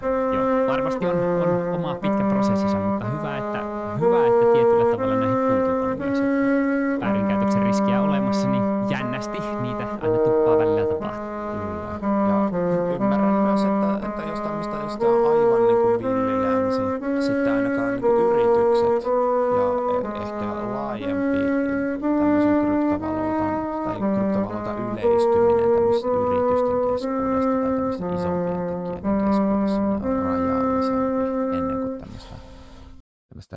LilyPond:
\new Staff \with { instrumentName = "bassoon" } { \time 4/4 \tempo 4 = 60 c'4 f4 g4 gis4 | ais4 c'4 cis'4 g4~ | g4 gis4 dis4 gis4 | g8 f8 g4 gis4 ais4 |
c'4 cis'4 ais4 b4 | gis4 cis'4 d'4 dis'4 | g8 gis8 ais4 b4 c'4 | f4 g4 c'2 | }